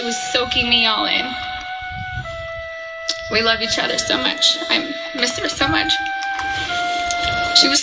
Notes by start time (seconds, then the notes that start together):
0.00 F#5
2.24 E5
5.58 G5
6.68 F5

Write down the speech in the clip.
was soaking me all in. We love each other so much. I miss her so much. She was